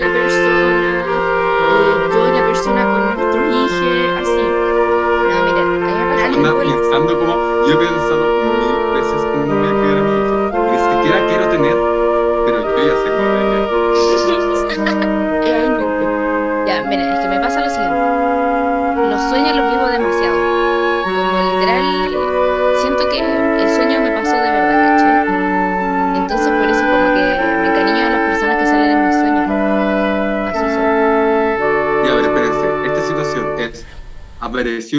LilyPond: <<
  \new Staff \with { instrumentName = "flute" } { \time 4/4 \tempo 4 = 57 c''1 | d''4 c''4 d''2~ | d''4 dis''4 f''8 dis''8 d''4 | dis''4 d''4 dis''4 c''4 |
f''2 fis''4 gis''4 | ais''4 d''4 e''4 fis''8 g''8 | a''4 g''2 fis''4 | e''2 d''2 | }
  \new Staff \with { instrumentName = "oboe" } { \time 4/4 a'4 ais'4 a'8 ais'8 c''4~ | c''8 ais'4 a'8 ais'2~ | ais'2 c''4 ais'4~ | ais'2. gis'4~ |
gis'2 ais'4 cis''4~ | cis''4 b'4 a'2~ | a'4 b'4 a'2 | b'4 a'2. | }
  \new Staff \with { instrumentName = "clarinet" } { \time 4/4 f'4 g'2 f'4~ | f'1~ | f'4 g'4 f'2 | g'4 f'4 dis'2 |
cis'2. f'4 | fis'2 e'4 d'4~ | d'8 cis'8 d'4 e'4 d'4~ | d'4 cis'4 fis'2 | }
  \new Staff \with { instrumentName = "bassoon" } { \time 4/4 f4. e8 f8 g8 a8 f8 | ais4 f4 ais2 | a4 g4 a4 ais4 | dis8 g8 ais8 gis8 g8 dis8 gis4 |
cis'4 b4 ais2 | fis4 b4 cis'4 d'4 | fis4 a8 b8 cis'4 d'4 | g4 a4 d2 | }
>>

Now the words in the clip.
la persona, eh, yo y la persona con nuestros hijos, así. No, miren, a mí me pasa la- pensando como, yo he pensado mil veces cómo voy a criar a mi hija y ni siquiera quiero tener, pero yo ya sé cómo lo voy a criar. Realmente. Ya, miren, es que me pasa lo siguiente. Los sueños los vivo demasiado. Como literal, siento que el sueño me pasó de verdad, ¿cachai? Entonces, por eso, como que me encariño de las personas que salen en mis sueños. Así soy. Y a ver, espérense, esta situación es, apareció